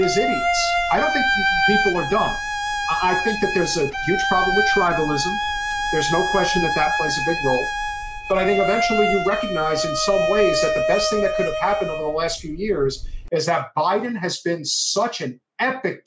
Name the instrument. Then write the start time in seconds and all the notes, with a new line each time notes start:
violin
0.00 F5
0.97 G5
1.94 G#5
3.92 G5
4.89 G#5
8.35 F5
9.30 D#5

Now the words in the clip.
as idiots. I don't think people are dumb. I think that there's a huge problem with tribalism. There's no question that that plays a big role. But I think eventually you recognize in some ways that the best thing that could have happened over the last few years is that Biden has been such an epic